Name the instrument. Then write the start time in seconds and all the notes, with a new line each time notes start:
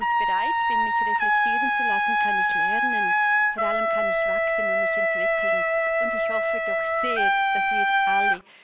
trumpet
0.00 A#5
1.19 G#5
3.57 E5
7.16 G5